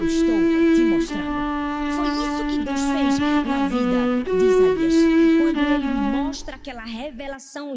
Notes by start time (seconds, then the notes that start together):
0.00 E4
1.09 D4
2.66 C#4
3.18 D4
3.45 C#4
3.70 B3
4.26 F#4
4.76 E4
5.54 D4
5.80 C#4